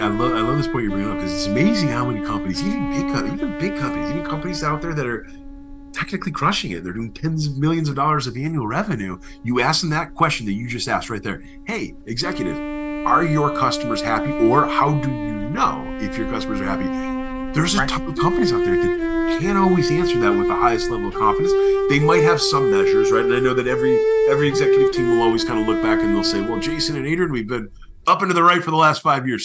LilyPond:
\new Staff \with { instrumentName = "viola" } { \time 4/4 \tempo 4 = 71 e'4 d'2 cis'4 | d'2 cis'2~ | cis'1~ | cis'2~ cis'8 d'4.~ |
d'2~ d'8 c'4.~ | c'4. f'4 e'8 f'4~ | f'4 g'4 a'8 g'4. | a'4 g'8 f'8 e'2 | }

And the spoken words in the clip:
I love I love this point you're bringing up because it's amazing how many companies, even big co- even big companies, even companies out there that are technically crushing it. They're doing tens of millions of dollars of annual revenue. You ask them that question that you just asked right there. Hey, executive, are your customers happy, or how do you know if your customers are happy? There's a Right. ton of companies out there that can't always answer that with the highest level of confidence. They might have some measures, right? And I know that every every executive team will always kind of look back and they'll say, "Well, Jason and Adrian, we've been up and to the right for the last five years.